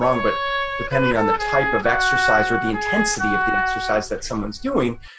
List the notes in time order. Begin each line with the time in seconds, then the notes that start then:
0.00 C#5
0.91 B4
1.16 A4
1.38 G#4
1.83 F#4
2.73 G#4
3.18 F#4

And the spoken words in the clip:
wrong, but depending on the type of exercise or the intensity of the exercise that someone's doing,